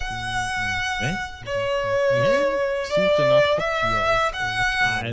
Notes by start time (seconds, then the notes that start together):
0.00 F#5
1.46 C#5
2.90 D5
3.59 E5
4.33 F#5